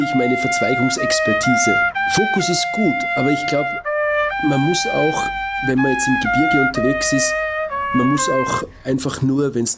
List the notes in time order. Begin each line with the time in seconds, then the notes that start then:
0.00 F5
0.97 D#5
1.42 F5
1.94 G5
2.39 F5
3.84 D5
4.30 G5
5.76 G#5
6.24 F5
6.74 D#5
7.69 C#5
8.17 C5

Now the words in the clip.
ich meine Verzweigungsexpertise. Fokus ist gut, aber ich glaube, man muss auch wenn man jetzt im Gebirge unterwegs ist, man muss auch einfach nur, wenn es